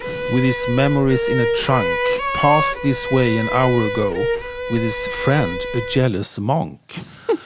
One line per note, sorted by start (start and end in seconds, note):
0.00 1.08 B4
1.08 1.63 A#4
1.66 2.18 B4
2.18 2.73 C#5
2.74 4.12 B4
4.14 4.39 A#4
4.39 6.05 B4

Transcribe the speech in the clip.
with his memories in a trunk, passed this way an hour ago with his friend, a jealous monk.